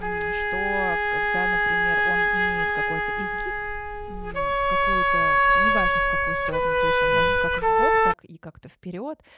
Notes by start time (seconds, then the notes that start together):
0.00 G#4
4.34 C#5
6.52 B4
7.61 A4